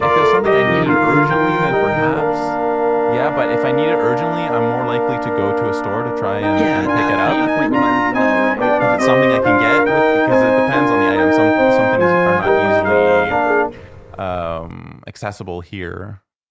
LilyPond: <<
  \new Staff \with { instrumentName = "trumpet" } { \time 4/4 \tempo 4 = 140 d''4 dis''4 f''4 g''4~ | g''4 f''2.~ | f''1~ | f''2. g''4 |
gis''4 g''8 gis''8 ais''4 gis''4 | g''8 f''8 dis''4 f''4 g''4 | gis''2 g''2 | gis''4 g''4 f''2 | }
  \new Staff \with { instrumentName = "horn" } { \time 4/4 ais'1~ | ais'1~ | ais'1~ | ais'1~ |
ais'2. c''4 | d''4 c''4. ais'4. | c''4 ais'2 c''4~ | c''4 ais'8 dis''8 c''4 ais'8 gis'8 | }
  \new Staff \with { instrumentName = "trombone" } { \time 4/4 f'4 g'4 f'2 | dis'4 d'2.~ | d'1~ | d'2. dis'4 |
f'4 dis'4 f'4 dis'4 | d'4 g'4 f'4 dis'4~ | dis'4 f'4 dis'2 | f'4 dis'2 d'4 | }
  \new Staff \with { instrumentName = "tuba" } { \time 4/4 ais8 a8 g8 f8 dis8 d8 dis8 f8 | g8 dis8 ais2.~ | ais1~ | ais2. dis'4 |
d'4 dis'4 d'4 c'4 | b4 c'4 d'4 dis'4 | c'4 d'4 dis'4 c'4 | f4 g4 gis4 ais4 | }
>>